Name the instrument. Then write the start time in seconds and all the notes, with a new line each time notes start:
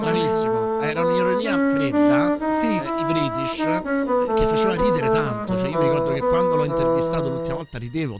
bassoon
0.00 A3
0.95 B3
1.42 C#4
1.90 D4
2.39 D#4
2.84 E4
3.58 D#4
3.84 C#4
4.06 B3
4.26 A3
4.75 B3
4.99 A3
5.24 G#3
5.47 F#3
5.70 E3
6.19 B3
6.66 E3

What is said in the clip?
bravissimo era un'ironia fredda Sì. eh, i British eh, che faceva ridere tanto cioè io mi ricordo che quando l'ho intervistato l'ultima volta ridevo